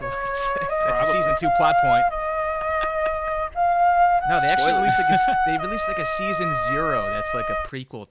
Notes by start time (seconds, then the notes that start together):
0.00 C#5
0.69 D#5
1.41 F5
2.10 D#5
3.54 F5
4.20 F#5
5.58 D#5